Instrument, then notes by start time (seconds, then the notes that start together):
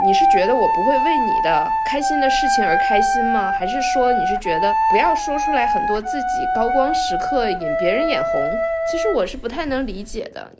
flute
0.00 G5
0.39 A5
1.99 G5
3.59 F#5
4.44 A5
5.18 G#5
6.02 F#5
7.59 E5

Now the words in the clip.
你是觉得我不会为你的开心的事情而开心吗？还是说你是觉得不要说出来很多自己高光时刻引别人眼红？其实我是不太能理解的。